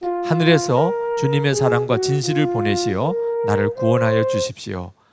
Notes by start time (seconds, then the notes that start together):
0.01 F4
0.74 A#4
1.50 G#4
1.89 F#4
2.22 F4
3.01 A#4
3.76 C5